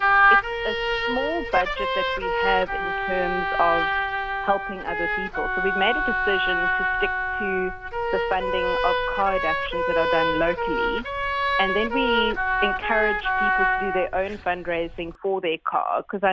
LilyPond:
\new Staff \with { instrumentName = "oboe" } { \time 4/4 \tempo 4 = 136 g'4 ais'2~ ais'8 c''16 d''16 | c''4 ais'4 g'2~ | g'2. gis'4 | fis'1~ |
fis'2 ais'4 b'4~ | b'4 cis''4 b'2 | ais'4 cis''2 ais'4 | fis'4 gis'4 fis'2 | }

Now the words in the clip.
it's a small budget that we have in terms of helping other people. So we've made a decision to stick to the funding of car adaptations that are done locally. And then we encourage people to do their own fundraising for their car because I